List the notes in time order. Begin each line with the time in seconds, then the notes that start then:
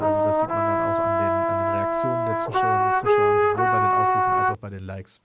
0.00 D#4
0.48 E4
2.53 F#4
3.05 G#4
3.57 F#4